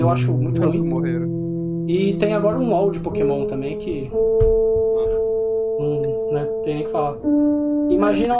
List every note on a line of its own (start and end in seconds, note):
0.00 0.51 B2
0.51 3.09 E3
3.10 4.11 G#3
4.11 7.21 A3
7.23 8.25 D4